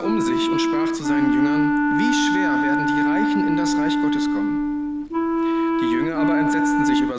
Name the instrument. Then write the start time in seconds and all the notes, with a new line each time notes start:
clarinet
0.00 E4
0.99 D4
5.10 E4
6.12 D4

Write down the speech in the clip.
um sich und sprach zu seinen Jüngern, wie schwer werden die Reichen in das Reich Gottes kommen. Die Jünger aber entsetzten sich über